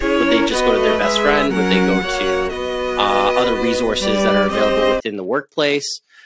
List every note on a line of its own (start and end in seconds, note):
0.00 0.50 C#4
0.00 0.51 E4
0.00 0.24 G#4
0.00 0.50 C#5
0.27 0.51 A#4
0.50 0.74 B3
0.50 0.97 F#4
0.50 1.48 B4
0.50 1.01 D#5
0.74 0.99 A3
0.97 1.48 G#3
0.97 1.47 G#4
0.97 1.50 E5
1.48 1.98 F#3
1.48 2.00 C#4
1.48 1.98 A#4
1.48 2.49 F#5
2.02 2.51 A#3
2.02 4.01 F#4
2.02 2.50 C#5
2.49 3.99 B3
2.49 4.50 B4
2.49 3.99 D#5
3.99 4.49 G3
3.99 5.00 G4
3.99 4.49 D5
4.49 4.99 C4
4.49 5.00 C5
4.49 4.99 D#5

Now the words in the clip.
would they just go to their best friend would they go to uh, other resources that are available within the workplace.